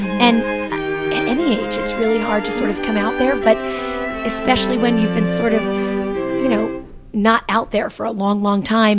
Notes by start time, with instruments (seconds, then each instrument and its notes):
0.00 cello G#3, viola D#4, violin C5 G#5
0.69 cello D#3, violin G4 G5
1.35 cello G#3, violin C5 F5
2.05 cello A#3, viola D4, violin A#4
2.41 violin G#4
2.73 cello B3, violin G4 G5
3.41 viola C4, cello C4, violin E5
3.74 cello B3
4.11 cello A3, violin A4
4.44 cello G3
4.76 cello F3, violin D5
5.47 cello G3, viola B3, violin G4
6.14 cello C3, viola E4, violin C5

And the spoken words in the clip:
And uh, at any age, it's really hard to sort of mm-hmm. come out there. But especially when you've been sort of, you know, not out there for a long, long time.